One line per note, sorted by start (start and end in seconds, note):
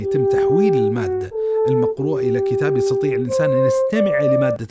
0.00 0.94 G4
0.94 1.27 F#4
1.31 1.96 A4
1.97 3.27 G4
3.27 3.92 C5
3.92 4.56 D5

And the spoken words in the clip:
يتم تحويل المادة المقروءة إلى كتاب يستطيع الإنسان أن يستمع لمادة